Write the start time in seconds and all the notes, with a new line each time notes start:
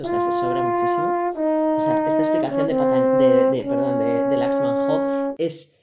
0.03 F4
1.35 D#4
2.48 C#4
2.68 C4
3.58 C#4